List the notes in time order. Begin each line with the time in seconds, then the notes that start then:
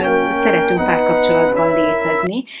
0.00 A#3 C#4 A#4 G5
0.77 B3 D#4 B4 F#5
1.51 C#4 E4 E5
1.89 A#4